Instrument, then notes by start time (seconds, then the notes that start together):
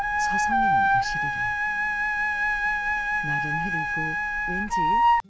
flute
0.00 G#5
0.52 G5
1.02 G#5
4.70 A#5